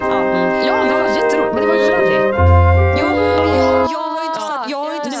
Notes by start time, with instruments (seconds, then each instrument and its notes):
0.00 tuba C4, trombone D#4, horn G4, trumpet C5
1.17 tuba A#3
1.53 tuba G#3, horn C5, trumpet D#5
1.96 tuba G3
2.32 tuba F2, trombone F4, trumpet F5
2.76 trombone G4
2.93 tuba D4
3.11 trombone G#4, horn B4
3.33 tuba D#4
3.49 tuba C4, horn C5